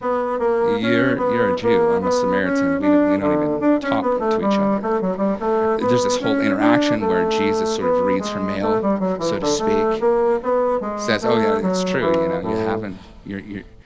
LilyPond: \new Staff \with { instrumentName = "bassoon" } { \time 4/4 \tempo 4 = 150 b4 ais4 cis'4 b4 | ais4 b4 cis'4 d'4 | d4 d'8 cis'8 b8 a8 g4 | a8 fis8 g8 a4 b4 cis'8~ |
cis'8 d'4 a2 b8~ | b8 gis4 a8 g8 fis8 e8 d8 | a4 ais4 b4 gis4 | a4 fis4 e4 a,4 | }